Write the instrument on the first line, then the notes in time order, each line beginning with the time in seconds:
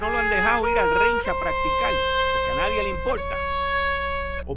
oboe
0.00 G#4
0.62 A#4
1.24 C5
3.16 C#5